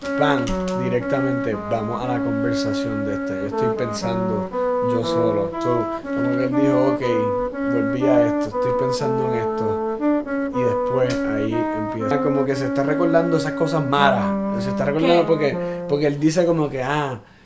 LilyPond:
\new Staff \with { instrumentName = "bassoon" } { \time 4/4 \tempo 4 = 120 cis'4 fis4 cis'4 gis4 | cis'2. a8 gis8 | fis4 b4 e4 e'4 | cis'4 d'4 b4 cis'4 |
d'4 b4 a2 | d'8 cis'8 b4 cis'4 dis'4 | c'4 cis'2. | g2 gis4 f4 | }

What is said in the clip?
¡pam! Directamente, vamos a la conversación de esta. Yo estoy pensando yo Ujú. solo. So, como que él dijo, ok, volví a esto, estoy pensando en esto. Y después ahí empieza. Como que se está recordando esas cosas malas. Se está recordando ¿Qué? porque, porque él dice como que, ah,